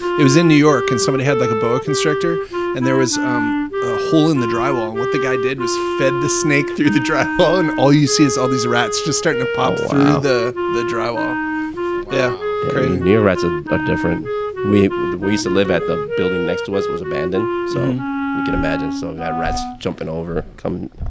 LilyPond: \new Staff \with { instrumentName = "clarinet" } { \time 4/4 \tempo 4 = 97 f'4 g'4 a'4 g'4 | f'8 e'8 d'4 g'4 f'4 | g'4 f'2 dis'4~ | dis'4 gis'2 ais'4 |
gis'8 fis'8 f'4 dis'4 f'8 fis'8 | gis'4 fis'8 f'8 dis'4 gis'8 fis'8 | f'8 dis'8 f'16 fis'16 gis'8 ais'4 gis'8 fis'8 | f'4 cis'2 b4 | }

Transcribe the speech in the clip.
it was in New York and somebody had like a boa constrictor and there was um a hole in the drywall and what the guy did was fed the snake through the drywall and all you see is all these rats just starting to pop Oh, wow. through the the drywall. Yeah, Yeah, I crazy. mean, New York rats are, are different. We we used to live at the building next to us was abandoned, so Mm-hmm. you can imagine. So we had rats jumping over, coming.